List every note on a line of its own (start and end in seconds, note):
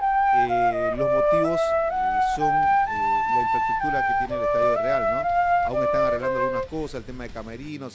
0.00 0.48 G5
0.48 0.72 F5
0.72 0.95 D#5
0.96 1.44 D5
1.44 1.89 E5
1.89 2.37 F#5
2.39 2.86 G5
2.86 3.79 A5
3.79 4.27 G5
4.29 4.75 D5
4.75 5.22 E5
5.22 5.70 F5
5.72 6.20 D5
6.20 6.68 C5